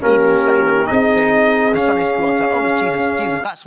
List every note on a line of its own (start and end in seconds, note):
0.00 0.89 A#3
0.00 0.85 C#4
0.00 0.89 G4
0.00 0.87 A#4
0.85 1.74 C4
0.85 1.72 D#4
0.85 3.44 G#4
0.85 1.74 D#5
1.73 3.44 C#4
1.73 3.44 F5